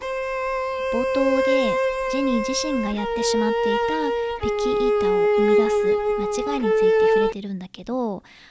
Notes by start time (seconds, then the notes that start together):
0.01 C5
2.96 A#4
4.39 G#4
6.62 A4